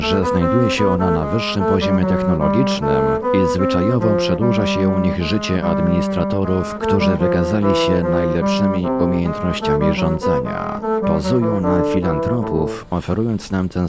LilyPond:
\new Staff \with { instrumentName = "bassoon" } { \time 4/4 \tempo 4 = 150 a8 b8 c'4 b8 a8 gis4 | a8 g8 fis4 g4 a4 | b4 c'4 f4 g4~ | g4 gis4 g2 |
gis4 a8 g8 f4 e4 | f4 g4 c4 gis4 | a8 g8 fis8 b8 gis4 a8 g8 | fis8 e8 d4 e4 a,4 | }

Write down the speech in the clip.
że znajduje się ona na wyższym poziomie technologicznym i zwyczajowo przedłuża się u nich życie administratorów, którzy wykazali się najlepszymi umiejętnościami rządzenia. Pozują na filantropów, oferując nam tę